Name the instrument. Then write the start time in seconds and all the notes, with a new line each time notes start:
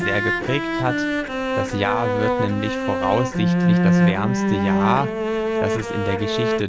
cello
0.00 F4
0.47 E4
0.85 D4
1.27 C4
1.70 B3
2.49 C4
3.34 F3
4.14 G3
4.97 A3
5.80 A#3
6.19 A3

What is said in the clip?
sehr geprägt hat. Das Jahr wird nämlich voraussichtlich das wärmste Jahr, das es in der Geschichte